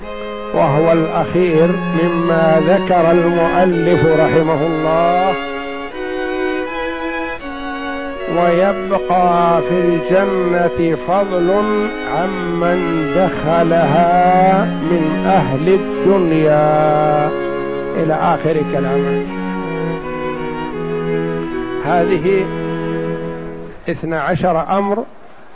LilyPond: <<
  \new Staff \with { instrumentName = "violin" } { \time 4/4 \tempo 4 = 81 dis''2 gis''4 ais''4 | gis''4 fis''4 f''2 | fis''4 gis''4 fis''4 e''4 | dis''2. fis''4~ |
fis''4 e''4 dis''4 cis''8 dis''8~ | dis''4. cis''2~ cis''8~ | cis''4 gis'4 ais'4 b'8 ais'8 | gis'4 fis'8 gis'8 e'2 | }
  \new Staff \with { instrumentName = "violin" } { \time 4/4 c''2 cis''2~ | cis''8 b'8 a'8 b'8 cis''2 | b'2 cis''2 | b'2. gis'4~ |
gis'1 | ais'4 gis'4 f'2~ | f'4 gis'4 fis'2~ | fis'8 e'4 dis'8 b2 | }
  \new Staff \with { instrumentName = "viola" } { \time 4/4 gis'2. fis'4 | f'4 fis'4 gis'2 | fis'4 e'4 cis'4 fis'4~ | fis'2. dis'4~ |
dis'4 cis'4 c'4 cis'4~ | cis'4 c'4 gis2~ | gis4 cis'2 b4~ | b2 gis2 | }
  \new Staff \with { instrumentName = "cello" } { \time 4/4 gis2 f4 fis4 | cis'4 d'4 cis'2 | dis'4 e'4 ais2 | b2. c'4~ |
c'4 cis'4 gis8 fis8 f4 | fis4 gis4 cis2~ | cis4 f4 fis8 e8 dis4 | e4 b,4 e2 | }
>>